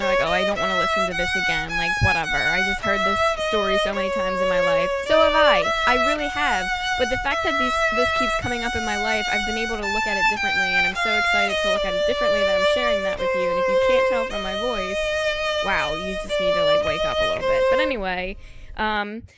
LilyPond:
\new Staff \with { instrumentName = "violin" } { \time 4/4 \tempo 4 = 107 cis''8 dis''8 e''4 fis''4 gis''4 | fis''4 e''4 dis''4 cis''4~ | cis''4 d''4 e''4 fis''4~ | fis''4 e''2 fis''4~ |
fis''4. a''4 g''4 f''8~ | f''8 dis''8 d''2~ d''8 c''8~ | c''4. dis''2~ dis''8~ | dis''4 d''4 dis''4 c''4 | }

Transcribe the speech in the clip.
they're like, "Oh, I don't want to listen to this again." Like whatever. I just heard this story so many times in my life. So have I. I really have. But the fact that these this keeps coming up in my life, I've been able to look at it differently and I'm so excited to look at it differently that I'm sharing that with you. And if you can't tell from my voice, wow, you just need to like wake up a little bit. But anyway, um,